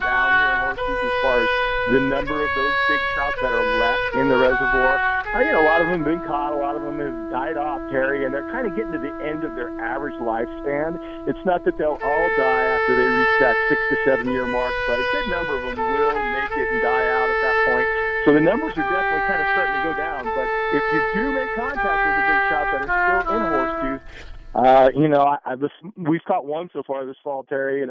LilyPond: \new Staff \with { instrumentName = "oboe" } { \time 4/4 \tempo 4 = 80 fis'4 b'2 cis''4~ | cis''8 b'4 ais'8 fis'4 gis'4 | e'1~ | e'1 |
a'2. b'4~ | b'4 a'8 gis'8 a'2~ | a'4 g'2 a'4~ | a'4 g'4. f'8 e'4 | }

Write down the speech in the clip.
down here in Horsetooth as far as the number of those big trout that are left in the reservoir. I, you know, a lot of them have been caught, a lot of them have died off, Terry, and they're kind of getting to the end of their average lifespan. It's not that they'll all die after they reach that six to seven year mark, but a good number of them will make it and die out at that point. So the numbers are definitely kind of starting to go down. But if you do make contact with the big trout that are still in Horsetooth, Uh, you know, I, I, this, we've caught one so far this fall, Terry, and